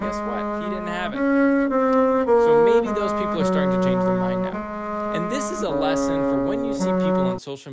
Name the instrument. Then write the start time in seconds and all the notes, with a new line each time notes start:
bassoon
0.00 G#3
1.13 C#4
1.69 C4
2.25 A#3
2.85 G#3
3.38 F#3
4.51 G#3
5.67 C#3
6.78 F#3